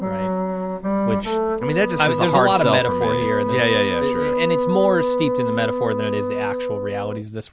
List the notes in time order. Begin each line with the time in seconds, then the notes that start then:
0.00 F#3
0.83 G3
1.23 A3
1.58 B3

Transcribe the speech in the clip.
right? Which I mean that just I there's a, a lot of metaphor here, and yeah, yeah, yeah, sure. and it's more steeped in the metaphor than it is the actual realities of this